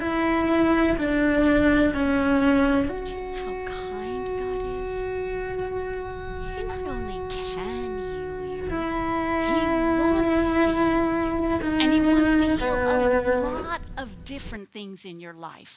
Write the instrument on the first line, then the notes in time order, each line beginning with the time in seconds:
cello
0.00 E4
0.97 D4
1.94 C#4
2.88 F#4
8.69 E4
11.61 D#4
12.59 B3